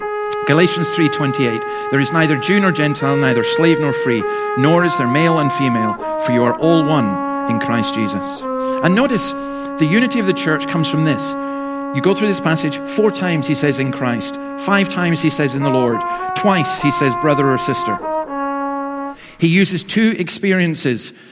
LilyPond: \new Staff \with { instrumentName = "trombone" } { \time 4/4 \tempo 4 = 100 gis'1~ | gis'4 ais'2 gis'4 | f'2 dis'4 cis'4~ | cis'2 c'4 cis'4~ |
cis'1~ | cis'1~ | cis'2 dis'8 f'8 fis'4 | f'2 dis'8 cis'4. | }